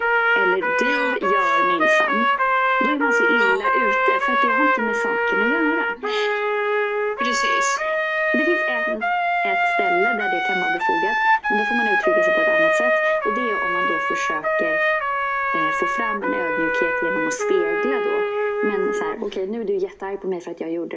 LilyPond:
\new Staff \with { instrumentName = "trumpet" } { \time 4/4 \tempo 4 = 100 ais'4 b'4 cis''4 dis''8 cis''8 | c''4 ais'4 c''4 cis''8 c''8 | ais'2 gis'2 | cis''4 dis''2 f''4~ |
f''4 fis''4 a''4 gis''4 | dis''2 cis''2 | dis''4 cis''2 b'4~ | b'4 gis'2. | }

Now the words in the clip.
Eller du ja. gör minsann. Då är man så illa ja. ute för att det har inte med saken att göra. Nej, precis. Det finns en, ett ställe där det kan vara befogat men då får man uttrycka sig på ett annat sätt och det är om man då försöker eh, få fram en ödmjukhet genom att spegla då. Men så här, okej okay, nu är du jättearg på mig för att jag gjorde